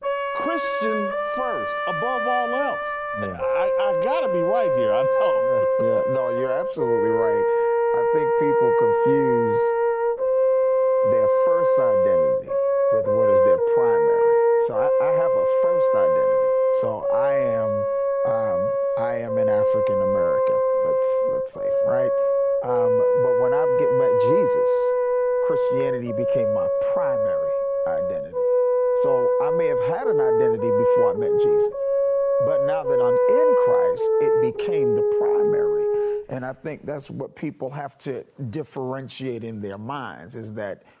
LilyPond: \new Staff \with { instrumentName = "horn" } { \time 4/4 \tempo 4 = 53 cis''4 d''2 c''4~ | c''2 ais'2~ | ais'4 c''2 cis''8 c''8 | ais'4 c''2 cis''4~ |
cis''4 c''2 cis''4 | b'2. cis''4~ | cis''4 b'4. a'8 b'8 gis'8 | cis''4 b'4 a'8 gis'4. | }